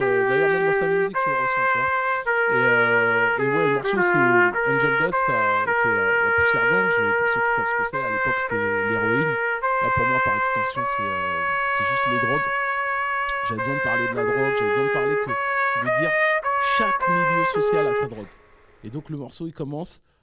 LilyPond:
\new Staff \with { instrumentName = "trumpet" } { \time 4/4 \tempo 4 = 106 g'2 c''2 | ais'2 gis'8. g'16 f'4 | ais'4 c''4 ais'2~ | ais'2 c''4 ais'4~ |
ais'4 c''2 cis''4~ | cis''1 | c''4 gis'2 cis''4 | dis''4 cis''4 c''4 gis'4 | }